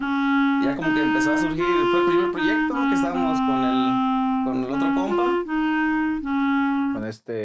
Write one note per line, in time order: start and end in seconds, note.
0.00 0.78 C#4
0.78 1.56 D#4
1.57 2.34 F4
2.34 2.70 D#4
2.70 3.09 C#4
3.11 4.66 C4
4.68 5.06 C#4
5.06 5.44 F4
5.44 6.21 D#4
6.21 6.99 C#4